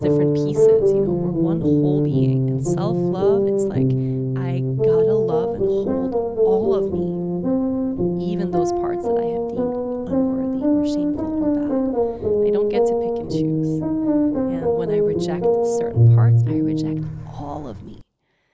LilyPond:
\new Staff \with { instrumentName = "tuba" } { \time 4/4 \tempo 4 = 113 d4 a8 g8 f8 e8 d4 | c4 f4 g4 c4~ | c4 a4 ais8 g8 c'8 ais8 | a8 g8 f4 c'4 f4 |
f'4 ais4 b4 c'4 | d'4 dis'8 d'8 c'8 ais8 gis4 | ais4 dis4 dis'8 d'8 c'8 ais8 | gis8 f8 ais4 ais,4 dis4 | }